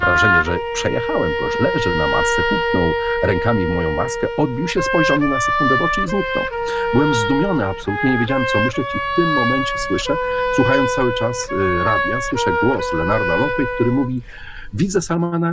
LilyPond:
\new Staff \with { instrumentName = "oboe" } { \time 4/4 \tempo 4 = 136 f'4 ais'2.~ | ais'1~ | ais'2~ ais'8. c''4 d''16~ | d''4.~ d''16 c''4 ais'4~ ais'16~ |
ais'4.~ ais'16 gis'4 c''4 cis''16~ | cis''2~ cis''8. b'4~ b'16~ | b'2 cis''2 | ais'4 b'2. | }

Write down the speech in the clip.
wrażenie, że przejechałem go, że leży na masce, kupnął rękami w moją maskę, odbił się, spojrzał mi na sekundę w oczy i zniknął. Byłem zdumiony, absolutnie nie wiedziałem, co myśleć i w tym momencie słyszę, słuchając cały czas y, radia, słyszę głos Lenarda Lopy, który mówi, widzę Salmana